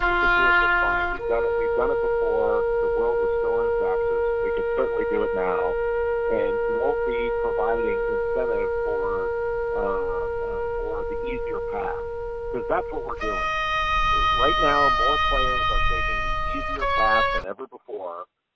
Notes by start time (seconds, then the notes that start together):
0.00 F4
1.18 A#4
13.20 D#5
16.80 C#5